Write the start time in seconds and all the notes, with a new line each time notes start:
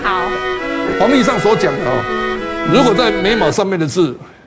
0.00 B3 F#4 B4 D#5
0.57 C#4 E4 E5
0.91 F#4 A#4
1.20 B3 G#4 B4
1.78 F#4 D#5
2.07 A3
2.37 G#3 E4 E5
2.65 E3
2.93 B3 F#5
3.24 D#4 A4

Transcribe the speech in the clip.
好，黄历上所讲的哦，如果在眉毛上面的字，